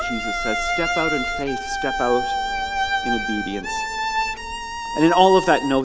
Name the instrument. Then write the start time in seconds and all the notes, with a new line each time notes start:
violin
0.00 F5
1.46 G5
3.63 A5
4.36 A#5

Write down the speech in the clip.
Jesus says. Step out in faith, step out in obedience. And in all of that, know